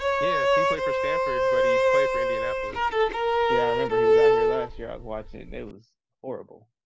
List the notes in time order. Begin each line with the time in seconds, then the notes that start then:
0.00 C#5
0.77 C5
2.74 A#4
2.91 A4
3.12 A#4
3.89 A4